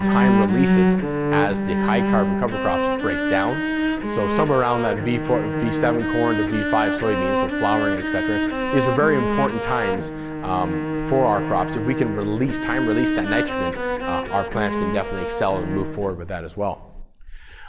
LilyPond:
\new Staff \with { instrumentName = "cello" } { \time 4/4 \tempo 4 = 120 g4 fis4 d4 g4~ | g4 c'4 d'4 dis'4 | gis4 ais4 dis2 | dis'4 d'4 c'4 d'4 |
dis'4 c'4 gis4 ais4 | dis1~ | dis4 dis'4. d'8 c'8 b8 | c'8 ais8 gis4 ais4 dis4 | }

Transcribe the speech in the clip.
time release it as the high carbon cover crops break down. So somewhere around that V4, V7 corn to V5 soybeans, so flowering, etc. These are very important times um, for our crops. If we can release, time release that nitrogen, uh, our plants can definitely excel and move forward with that as well.